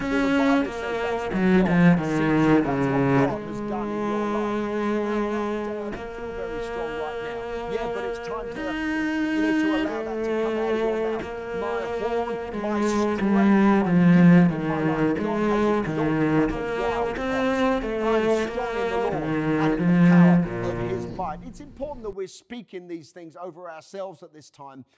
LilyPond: \new Staff \with { instrumentName = "cello" } { \time 4/4 \tempo 4 = 91 cis'4 ais4 fis8 f8 dis4 | cis4 gis2.~ | gis4 ais2.~ | ais4 dis'2 a4~ |
a4 ais2 gis4 | g4 f4 dis4 gis4 | dis4 ais4 c'4 a4 | ais4 dis4 f4 ais,4 | }